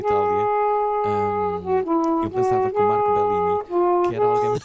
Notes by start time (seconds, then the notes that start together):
0.00 G#4
1.61 F#4
1.83 E4
2.29 F#4
2.71 G#4
3.67 F4
4.13 G#4